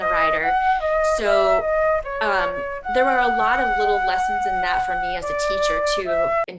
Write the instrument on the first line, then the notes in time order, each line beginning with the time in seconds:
flute
0.00 D#5
0.41 F#5
0.80 D#5
1.24 E5
1.61 D#5
2.04 C#5
2.82 F#5
5.21 D5
6.05 E5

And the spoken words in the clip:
the rider. So um, there were a lot of little lessons in that for me as a teacher too, in